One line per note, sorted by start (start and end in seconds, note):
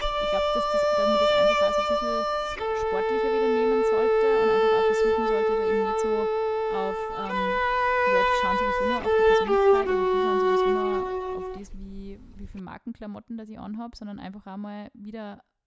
0.00 2.57 D5
2.58 7.29 A4
7.29 9.00 B4
9.04 9.46 A4
9.47 9.86 G4
9.86 11.57 F#4